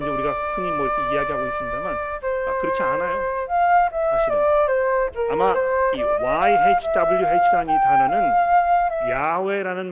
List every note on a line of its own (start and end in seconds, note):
0.00 2.20 D5
2.21 3.47 C5
3.47 3.89 F5
3.91 4.29 E5
4.29 4.67 D5
4.67 5.09 C5
5.14 5.53 A#4
5.53 5.95 C5
5.97 6.18 D5
6.18 6.39 D#5
6.39 6.81 F5
6.82 7.21 E5
7.21 7.63 F5
7.67 8.08 G5
8.08 8.89 F5
8.89 9.21 E5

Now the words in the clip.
이제 우리가 흔히 뭐 이렇게 이야기하고 있습니다만 아, 그렇지 않아요. 사실은 아마 이 YHWH라는 이 단어는 야훼라는